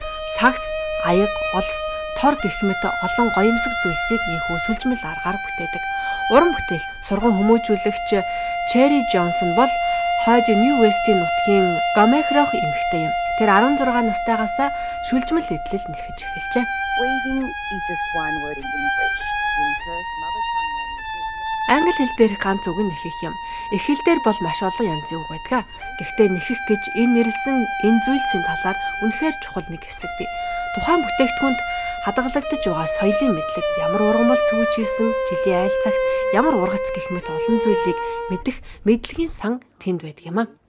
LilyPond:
\new Staff \with { instrumentName = "violin" } { \time 4/4 \tempo 4 = 50 dis''2 f''2 | g''2 f''2~ | f''1~ | f''4. g''4 gis''4 g''8 |
gis''8 ais''4 a''4 ais''4.~ | ais''4. g''2~ g''8~ | g''4 f''2 dis''4 | d''4 c''2 ais'4 | }